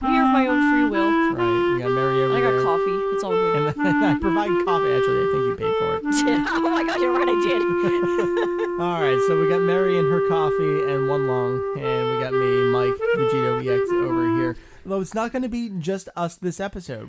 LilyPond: \new Staff \with { instrumentName = "clarinet" } { \time 4/4 \tempo 4 = 132 c'4 d'4 e'4 f'4 | g'2.~ g'16 a'8.~ | a'16 d'4 e'8 f'8 g'4.~ g'16~ | g'16 a'4 d'4 e'4 f'8.~ |
f'2.~ f'8. g'16~ | g'1~ | g'2 a'4 g'4~ | g'8 a'16 ais'16 a'4 g'8 f'8 e'4 | }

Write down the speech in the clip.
I'm here of my own free will. That's right. We got Meri over I got there. coffee. It's all good. And then I provide coffee. Actually, I think you paid for it. oh my gosh, you're right. I did. All right, so we got Meri and her coffee and one long, and we got me, Mike, Vegetto EX over here. Though it's not going to be just us this episode.